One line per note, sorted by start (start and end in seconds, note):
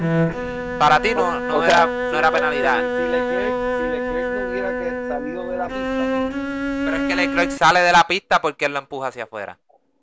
0.00 0.32 E3
0.32 5.69 B3
5.69 6.31 C4
6.31 7.58 C#4